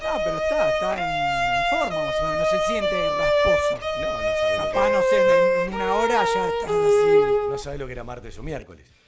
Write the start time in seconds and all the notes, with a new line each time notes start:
0.00 D#5
0.96 F5
1.90 D#5
2.81 D5
3.81 D#5
4.73 C5
5.71 A#4
6.66 G#4